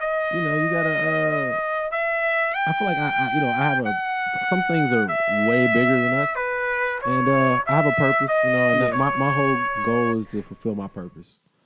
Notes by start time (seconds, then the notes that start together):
0.00 D#5
1.91 E5
2.54 G5
3.84 F#5
5.08 E5
6.35 B4
7.01 C#5
7.66 E5
8.27 D#5
8.91 C#5